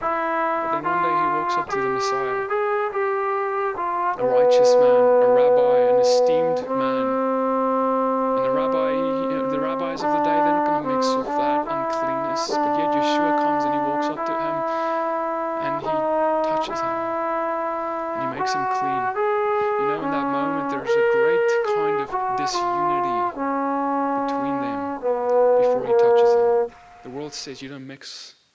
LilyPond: \new Staff \with { instrumentName = "trombone" } { \time 4/4 \tempo 4 = 72 e'4 f'4 g'4 gis'8 g'8~ | g'8 f'8 b2. | c'1 | d'4 c'8 d'8 e'4 d'4~ |
d'4 e'2 dis'4 | e'2 fis'4 gis'4 | cis'4 ais'4 gis'8 fis'8 f'4 | cis'2 b4 ais4 | }